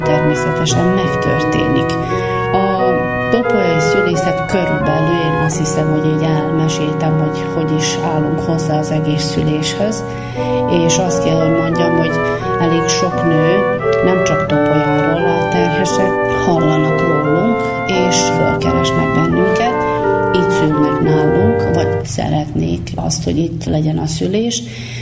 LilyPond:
<<
  \new Staff \with { instrumentName = "trumpet" } { \time 4/4 \tempo 4 = 87 b'4 dis''2 cis''4 | dis''4 f''4 fis''4 gis''4 | fis''1~ | fis''1~ |
fis''8 e''8 d''4 cis''4 d''4 | e''4 fis''4 g''4 d''4 | e''4 f''2 e''4 | d''8 c''8 ais'4 a'8 g'4. | }
  \new Staff \with { instrumentName = "horn" } { \time 4/4 fis'4 b'2 ais'4 | b'2 cis''4. b'8 | ais'1~ | ais'2. b'4 |
cis''4 fis'8 gis'8 ais'4 b'4 | cis''4 d''8 cis''8 b'8 a'8 g'4~ | g'4 a'4 g'2 | a'4. g'8 fis'4 d'4 | }
  \new Staff \with { instrumentName = "trombone" } { \time 4/4 dis'8 e'8 fis'2.~ | fis'4 gis'4 fis'8 dis'8 f'4 | cis'1~ | cis'2. d'4 |
cis'4 d'8 e'8 fis'2 | g'4 a'4 d'2 | c'2 d'4 c'4 | a8 d'4. c'8 ais4. | }
  \new Staff \with { instrumentName = "tuba" } { \time 4/4 b4 b,8 cis8 dis8 e8 fis4 | b4 ais8 gis8 cis'4 cis4 | fis1~ | fis2. b4 |
ais4 b4 fis4 b4 | a8 g8 d'4 g8 a8 b4 | c'8 ais8 a4 b4 c'4 | fis4 g4 d4 g,4 | }
>>